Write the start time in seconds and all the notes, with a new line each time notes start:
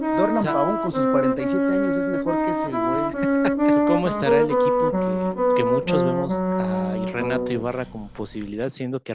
0.00 D#4
0.45 E4
0.92 C4
1.36 C#4
2.25 D#4
2.71 E4
3.12 C#4
3.56 D4
4.04 G#3
4.24 A#3
4.48 B3
4.91 F#3
5.35 B3
5.86 F3
6.27 F#3
7.14 B2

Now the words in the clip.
Dorlan O sea- Pavón con sus 47 años es mejor que ese güey. ¿Cómo estará el equipo que, que muchos vemos a Renato Ibarra como posibilidad, siendo que